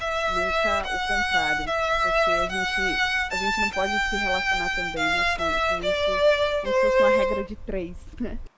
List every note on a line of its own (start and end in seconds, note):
0.00 0.83 E5
0.83 1.66 F#5
1.66 2.49 E5
2.49 3.30 F#5
3.30 3.71 A5
3.72 4.96 G5
4.96 5.37 F5
5.38 5.79 E5
5.82 6.65 D5
6.65 7.47 C5